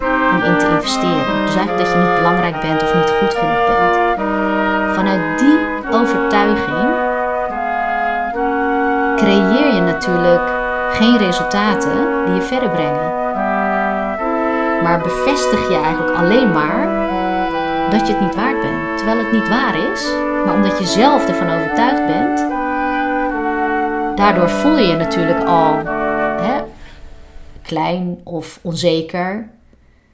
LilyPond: <<
  \new Staff \with { instrumentName = "flute" } { \time 4/4 \tempo 4 = 72 c''8 d''8 dis''4 f''4 g''4 | f''4 dis''4 b'4 cis''4 | dis''4 f''4 fis''4 e''4 | dis''2 cis''4 dis''4 |
e''2 dis''4 b'4 | e''8 fis''8 g''4 cis''2 | d''4 e''4 fis''4 g''4 | fis''4 e''2 d''4 | }
  \new Staff \with { instrumentName = "oboe" } { \time 4/4 g'4 c''4 d''4 dis''4 | d''4 ais'4 gis'4 fis'4~ | fis'4 gis'4 fis'2~ | fis'1 |
g'4 a'4 b'4 fis'4 | b'2 a'2~ | a'8 gis'8 a'2 b'4 | fis'4 b'4 a'8 g'8 fis'4 | }
  \new Staff \with { instrumentName = "clarinet" } { \time 4/4 dis'8 d'8 c'8 dis'8 gis'4 ais'4~ | ais'8 f'8 dis'2 cis'4 | b2 cis'2 | b2 cis'4 b4~ |
b4 e'4 fis'4 dis'4 | e'1 | d'4 e'4 d'2~ | d'2 cis'4 a4 | }
  \new Staff \with { instrumentName = "bassoon" } { \time 4/4 c'8 ais8 gis8 g8 f4 dis4 | ais4 g4 gis4 ais4 | b4 gis4 ais2 | b2 ais4 b4 |
g4 c'4 b4. a8 | g8 fis8 e4 a2 | b4 cis'4 d'4 b4 | a4 g4 a4 d4 | }
>>